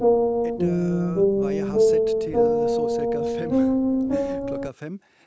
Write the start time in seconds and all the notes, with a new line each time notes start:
0.00 A#3
0.58 F3
1.15 G3
1.73 A3
2.33 A#3
3.49 C4
4.09 C#4